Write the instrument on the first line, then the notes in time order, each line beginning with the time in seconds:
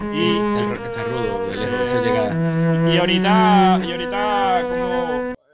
cello
0.00 G#3
0.76 A#3
1.56 B3
2.29 E3
3.03 F#3
3.84 B3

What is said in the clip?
Y, está, está rudo, Alejo, Sí. esa llegada. y, y ahorita, y ahorita, ¿cómo?